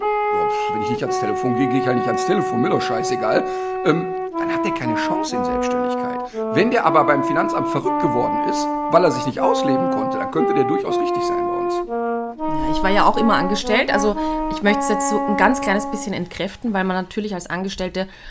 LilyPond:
\new Staff \with { instrumentName = "saxophone" } { \time 4/4 \tempo 4 = 119 gis'2 fis'2~ | fis'1~ | fis'8 e'4 dis'4 b4.~ | b8 a4 e'2 d'8~ |
d'2~ d'8 c'4.~ | c'8 g'4 f'2 ais8~ | ais8 dis'4. cis'4 b8 cis'8 | dis'4 cis'2. | }